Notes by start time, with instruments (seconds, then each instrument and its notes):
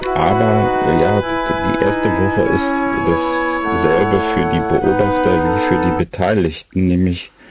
0.00 bassoon E4, clarinet F#4, oboe B4, flute F#5
0.61 bassoon D#4
1.18 bassoon E4, flute G#5
1.25 clarinet E4
1.81 bassoon D#4
2.41 bassoon C#4, oboe C#5
3.00 bassoon B3
3.61 bassoon A3, flute F#5
4.80 bassoon B3, clarinet D#4, oboe B4
5.43 oboe A4